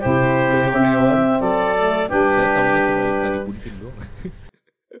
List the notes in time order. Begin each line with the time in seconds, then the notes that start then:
0.00 C3 E4 G4 C5
0.72 C4 E5
1.40 F#3 A4 D5
1.76 A3
2.09 G3 D4 G4 B4